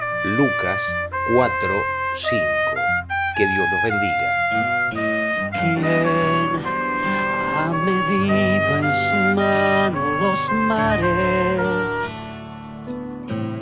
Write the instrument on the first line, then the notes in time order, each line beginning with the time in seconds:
trumpet
0.00 D5
1.11 C5
2.23 D#5
2.75 F5
3.09 G5
3.34 G#5
3.89 F5
4.95 D#5
5.51 F5
5.82 D#5
6.04 C#5
6.64 C5
7.71 C#5
8.27 D#5
8.81 F5
9.37 D#5
9.93 C#5
10.47 C5
10.77 C#5
10.89 D#5
11.02 C5
11.57 A#4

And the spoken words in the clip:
Lucas 4, 5. Que Dios los bendiga ha medido en su mano los mares.